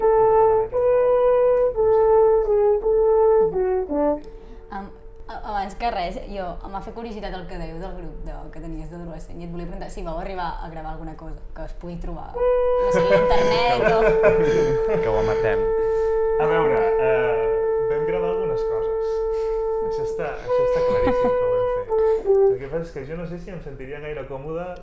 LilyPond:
\new Staff \with { instrumentName = "horn" } { \time 4/4 \tempo 4 = 85 a'4 b'4. a'4 gis'8 | a'4 fis'8 d'8 a'2~ | a'1~ | a'1~ |
a'4. b'2 a'8~ | a'1~ | a'1~ | a'4 b'2 a'8 g'8 | }